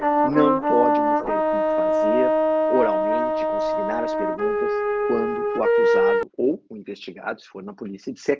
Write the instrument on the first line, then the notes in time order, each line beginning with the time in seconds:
trombone
0.00 D4
0.33 C4
0.61 D4
1.27 D#4
4.38 G#4
5.62 A#4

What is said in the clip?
não pode o Ministério Público fazer oralmente, consignar as perguntas, quando o acusado ou o investigado, se for na polícia, disser